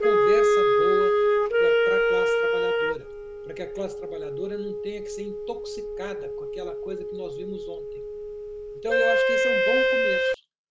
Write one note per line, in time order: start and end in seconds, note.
0.00 1.48 G#4
1.50 2.96 A#4
2.96 8.89 G#4
8.89 10.34 C5